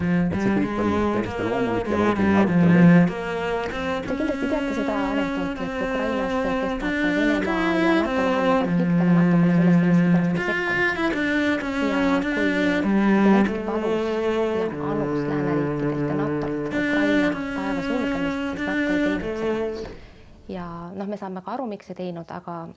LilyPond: \new Staff \with { instrumentName = "cello" } { \time 4/4 \tempo 4 = 97 f8 g8 gis4 ais4 gis8 g8 | f4 ais4 c'8 cis'4.~ | cis'4 c'2 d'4 | e'4 c'4 f2~ |
f8. f'4 e'16 d'8. cis'4 d'16~ | d'8. g4 a2 d16~ | d2. d'4 | cis'2 d'4 a4 | }